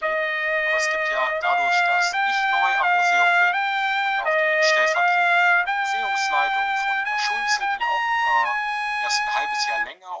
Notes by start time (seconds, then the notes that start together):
0.01 D#5
1.41 F5
2.12 G5
2.82 F5
3.53 G5
4.24 D#5
4.94 F5
5.66 G5
7.05 G#5
7.59 G5
7.79 A#5
8.44 G#5